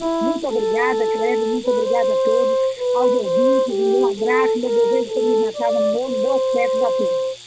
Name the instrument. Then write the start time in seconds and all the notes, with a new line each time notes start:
horn
0.00 E4
0.48 A4
1.63 B4
1.83 C5
2.77 B4
3.23 C5
3.68 G4
4.17 A4
4.60 A#4
5.07 A4
5.54 D5
6.02 C5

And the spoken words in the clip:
Muito obrigada, Kleber, muito obrigada a todos, aos ouvintes, um abraço, meu desejo de Feliz Natal, um novo, boas festas a todos.